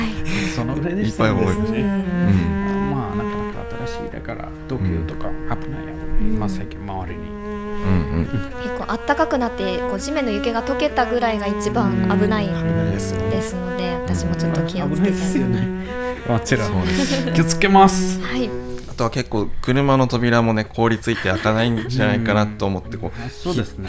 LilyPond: \new Staff \with { instrumentName = "cello" } { \time 4/4 \tempo 4 = 102 dis2 gis4 g8 f8 | g4 gis4 ais4 dis4~ | dis1 | gis2 cis'8 b8 ais4 |
b4 cis'4 b8 a8 gis4 | fis4 e4 a4 b4 | e4 fis2 b8 ais8 | gis8 fis8 e4 fis4 b,4 | }